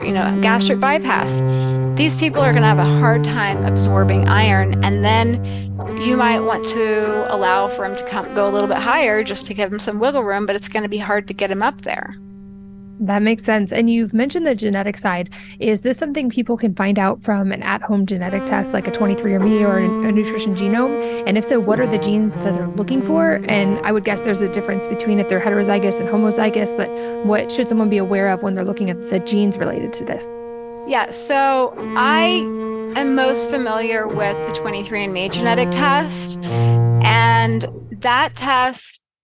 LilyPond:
\new Staff \with { instrumentName = "double bass" } { \time 4/4 \tempo 4 = 51 g4 c4 d4 g,4~ | g,4 a4 b4 c'4 | g1~ | g2.~ g8 c'8 |
ais8 a4 ais4 dis8 f8 g8 | dis8 ais2.~ ais8~ | ais2. a4 | ais4 dis4 f4 ais,4 | }